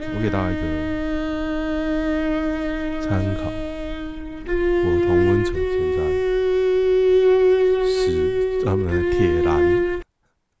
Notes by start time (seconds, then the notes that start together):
0.00 D#4
4.46 F4
5.54 F#4
8.89 F4